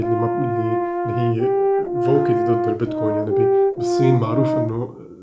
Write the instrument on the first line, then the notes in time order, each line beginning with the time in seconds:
horn
0.01 F4
1.38 G4
1.85 F4
2.84 D#4
3.27 G4
3.76 F4
4.24 D#4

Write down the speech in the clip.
اللي ما اللي اللي هي فوكلي ضد البيتكوين. يعني بالصين معروف انه